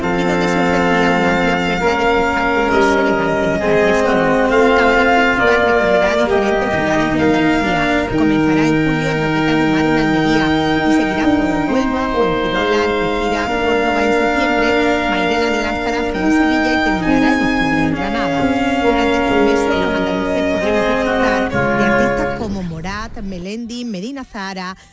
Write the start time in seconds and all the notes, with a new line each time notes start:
0.00 F3 C4 A4 F5
1.79 A#3 C#4 A#4
2.70 G3 D#5
3.58 G#3 C4 G#4
4.05 F#4
4.49 A3 F4 F5
5.38 A#3 D5
6.25 G3 G4 D#5
6.71 D#3 D#4
7.18 A#3 A#4 F5
7.62 D4
8.09 D#3 D#4 G5
10.75 D#4
11.23 D4
11.67 C4 C5
12.13 A#3
12.53 G#3 F5
13.46 A#3 D4 A#4
16.13 D#4 G5
17.02 C4 G#4 G#5
17.92 C#4 F5
18.40 C4
18.81 A#3 A#4
19.28 G#3
19.70 F#3 D#5
20.60 G#3 C4 G#4
21.05 F#4
21.50 C#3 G#3 F4 C#5